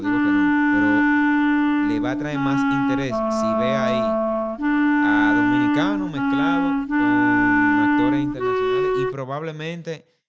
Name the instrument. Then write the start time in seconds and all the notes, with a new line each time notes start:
clarinet
0.00 D4
2.31 C#4
3.08 A3
4.58 D4
6.12 C#4
6.87 D4
8.36 F#4